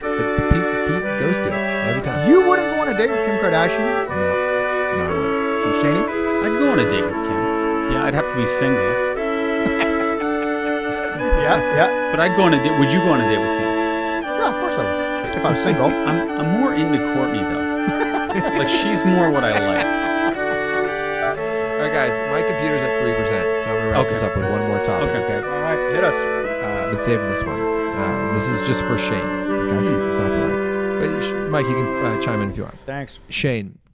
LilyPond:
<<
  \new Staff \with { instrumentName = "trumpet" } { \time 4/4 \tempo 4 = 59 d''4. e''8 fis''4 e''4 | d''4 cis''4 b'4 a'4 | d''4 e''4 fis''4 gis''4 | a''2 g''2 |
fis''4. g''8 a''4 fis''8 g''8 | fis''4 e''2. | fis''4 d''4 e''8 d''8 c''4~ | c''4 b'2 c''4 | }
  \new Staff \with { instrumentName = "clarinet" } { \time 4/4 a'4 b'8 cis''8 d''4 cis''4 | b'4 a'4 gis'4 e'4 | b'4 a'2 b'4 | cis''2 d''4 a'4~ |
a'1 | d''4 cis''2.~ | cis''4 b'2 a'4~ | a'4 g'2. | }
  \new Staff \with { instrumentName = "cello" } { \time 4/4 fis'4 g'4 a'4. g'8 | fis'4 e'4. d'8 cis'4 | fis'4 e'4 d'2 | e'2 d'4 e'4 |
d'2 e'4 d'8 e'8 | fis'8 g'8 a'2. | fis'2 e'2 | d'4. e'8 f'4 e'4 | }
  \new Staff \with { instrumentName = "bassoon" } { \time 4/4 d'4 g4 d4 a4 | b4 cis'8 d'8 e'8 e8 a4 | b4 cis'4 d'4 b4 | a2 b4 cis'4 |
d'2 cis'4 d'4 | d4 a2. | ais4 b8 a8 gis4 a8 g8 | fis4 g2 c4 | }
>>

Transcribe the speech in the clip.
but Pete Pete goes to it every time. you wouldn't go on a date with Kim Kardashian no, no, I wouldn't. and Shaney? I'd go on a date with Kim. Yeah, I'd have to be single, Yeah, yeah, but I'd go on a date. Would you go on a date with Kim? yeah. Of course I would. If I was single. I'm I'm more into Courtney though. like she's more what I like. All right, guys, my computer's at three percent, so I'm gonna wrap Okay. this up with one more topic. Okay. Okay. All right, hit us. Uh, I've been saving this one, uh, and this is just for Shane. Okay, Hmm. it's not for Mike. But Mike, you can uh, chime in if you want. Thanks. Shane,